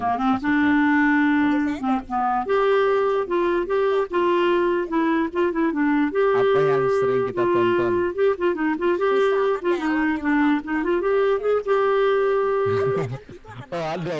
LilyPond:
\new Staff \with { instrumentName = "clarinet" } { \time 4/4 \tempo 4 = 147 ais8 c'8 d'2.~ | d'8 c'8 b4 g'2 | f'4 g'4 f'2 | e'4 f'8 e'8 d'4 g'4~ |
g'2 f'2 | g'8 f'8 dis'8 f'8 g'4. f'8 | dis'4 d'4 dis'8 f'8 g'4 | gis'8 g'2.~ g'8 | }